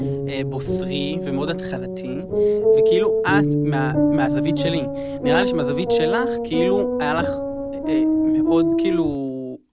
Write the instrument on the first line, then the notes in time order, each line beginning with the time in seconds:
tuba
0.00 C#3
0.66 F#3
2.31 G#3
2.61 A3
3.27 D3
3.93 D4
4.56 C#4
5.23 B3
5.86 A#3
6.52 B3
7.18 C#4
7.83 D#4
8.44 E4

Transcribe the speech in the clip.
אה, בוסרי ומאוד התחלתי, וכאילו את, מה, מהזווית שלי, נראה לי שמהזווית שלך, כאילו היה לך אה, מאוד כאילו